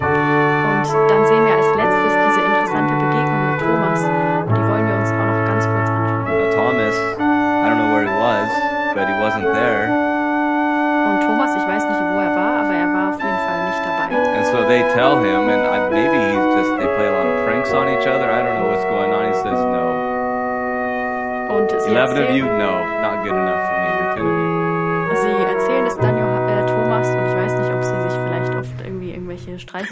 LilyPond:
<<
  \new Staff \with { instrumentName = "trumpet" } { \time 4/4 \tempo 4 = 67 d''4 cis''4 d''4 b'4~ | b'4 a'2 e''4 | fis''4 a''4 g''8 fis''4.~ | fis''2~ fis''8. a''4 gis''16~ |
gis''8. fis''4 gis''8 fis''8 e''4~ e''16~ | e''4.~ e''16 dis''2~ dis''16~ | dis''4 e''4 dis''4 cis''4~ | cis''4 b'2. | }
  \new Staff \with { instrumentName = "horn" } { \time 4/4 a'1 | gis'4 e'2 a'4~ | a'1~ | a'2.~ a'8. b'16~ |
b'2~ b'8. cis''4~ cis''16~ | cis''8. ais'4 b'2~ b'16~ | b'1 | ais'4 fis'2. | }
  \new Staff \with { instrumentName = "trombone" } { \time 4/4 fis'4 e'4 d'4 fis'4 | e'8 d'8 cis'2. | d'4 e'8 d'8 e'8 cis'8 d'4~ | d'2~ d'8. e'4 d'16~ |
d'16 e'8 fis'8 dis'8 e'8 fis'8 gis'4 fis'16~ | fis'1~ | fis'4 e'4 fis'4 gis'4 | fis'8 e'8 dis'2. | }
  \new Staff \with { instrumentName = "tuba" } { \time 4/4 d4 a4 fis4 d4 | e4 a,2 a4 | d'4 cis'4. a8 d'4~ | d'2~ d'8. cis'4 b16~ |
b8. dis'8 b8 e'8 dis'8 cis'8 b8 ais16~ | ais8. fis4 b2~ b16 | a4 gis4 fis4 e4 | fis4 b,2. | }
>>